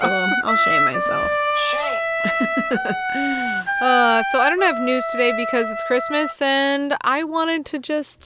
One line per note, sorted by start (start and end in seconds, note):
0.00 0.44 F#5
0.46 0.92 E5
0.92 1.82 D5
1.82 2.73 E5
2.73 3.64 F#5
3.65 4.56 G5
4.57 6.36 E5